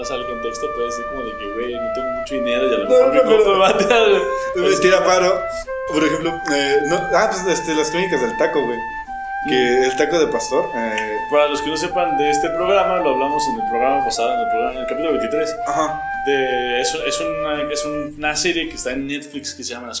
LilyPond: \new Staff \with { instrumentName = "flute" } { \time 4/4 \tempo 4 = 106 d''2. e''4 | d''4 e''4 d''4 c''4 | d''4 e''4 c''4 g''4~ | g''4 a''2. |
g''2 a''2~ | a''4 g''4 e''4 a''4 | g''4 f''4 e''4. f''8 | g''2 d''2 | }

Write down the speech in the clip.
O sea, el contexto puede ser como de que, güey, no tengo mucho dinero y a lo mejor no. Me tira paro. Por ejemplo, eh, no, ah, pues este, las crónicas del taco, güey. Que el taco de pastor. eh, Para los que no sepan de este programa, lo hablamos en el programa pasado, en el, programa, en el capítulo 23. ajá. De, es, es, una, es una serie que está en Netflix que se llama Las